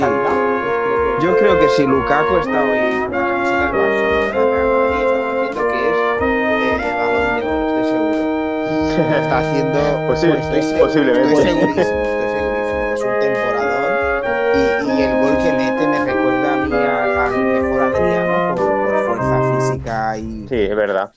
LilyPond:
<<
  \new Staff \with { instrumentName = "trumpet" } { \time 4/4 \tempo 4 = 97 cis''2 c''4 cis''4 | dis''4 f''4 dis''4 f''4~ | f''4 d''4 dis''4 f''4 | g''1~ |
g''2 ais''4 gis''4~ | gis''4 dis''4 f''4 g''4 | gis''2 g''4 f''4 | dis''8 d''8 dis''4 d''4 c''4 | }
  \new Staff \with { instrumentName = "horn" } { \time 4/4 gis'4 ais'4 c''4 ais'4 | gis'8 fis'8 f'4 ais'4 c''4~ | c''4 ais'4. a'8 ais'4~ | ais'1~ |
ais'2. c''4~ | c''2 cis''2 | c''2. d''4 | c''2 b'4 g'4 | }
  \new Staff \with { instrumentName = "trombone" } { \time 4/4 f'1 | dis'4 cis'2 c'4~ | c'4 f'4 dis'4 d'4 | dis'1~ |
dis'1~ | dis'4 gis'2 ais'4 | dis'4. f'8 g'4 gis'8 g'8~ | g'4 gis'8 f'8 d'8 dis'16 f'16 dis'4 | }
  \new Staff \with { instrumentName = "tuba" } { \time 4/4 cis'8 c'8 ais4 a4 ais4 | c'4 cis'4 g4 a4~ | a4 ais4 c'4 ais4 | dis'2 dis2~ |
dis4 dis'4 d'4 gis4~ | gis2 cis'4 ais4 | c'4. d'8 dis'4 b4 | c'4 f4 g4 c4 | }
>>